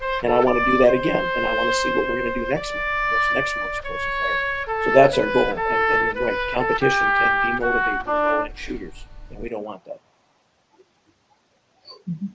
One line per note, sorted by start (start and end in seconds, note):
0.00 0.21 C5
0.27 0.46 A4
0.46 0.87 D5
0.87 2.55 C5
2.55 3.82 D5
3.83 4.67 C#5
4.67 5.09 A4
5.12 5.54 B4
5.56 6.15 A4
6.15 6.57 B4
6.58 6.79 A4
6.80 7.61 G4
7.61 8.03 F#4
8.05 8.48 D4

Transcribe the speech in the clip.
And I want to do that again. And I want to see what we're going to do next month. What's next month's course of fire? So that's our goal. And, and you're right. Competition can demotivate your low end shooters, and we don't want that.